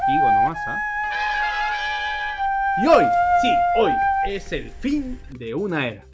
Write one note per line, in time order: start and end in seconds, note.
0.00 0.49 G5
0.53 2.37 G#5
2.37 2.85 G5
2.85 3.82 F5
3.82 4.31 G5